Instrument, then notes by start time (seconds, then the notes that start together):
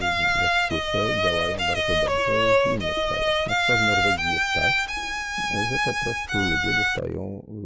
violin
0.00 F5
0.69 D#5
1.58 F5
1.74 D#5
2.07 C#5
2.80 D#5
3.48 F5
4.17 G5
4.87 G#5
6.28 F#5